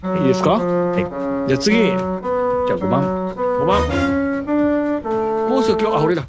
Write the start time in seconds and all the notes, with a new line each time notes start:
0.03 F#3
0.55 F3
1.09 C#3
1.69 F#3
2.21 B3
2.79 F#3
3.35 B3
3.87 C#4
4.46 D4
5.03 A3